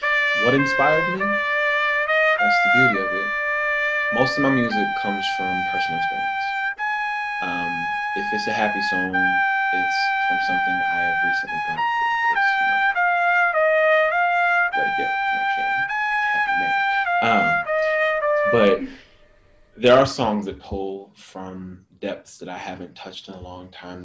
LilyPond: \new Staff \with { instrumentName = "trumpet" } { \time 4/4 \tempo 4 = 102 d''4 c''4 d''4. dis''8 | f''4 d''2. | g''2.~ g''8 gis''8~ | gis''2.~ gis''8 g''8~ |
g''2.~ g''8 gis''8 | ais''4 g''4 f''4 dis''4 | f''4 g''2 gis''4 | g''4 f''4 dis''4 d''4 | }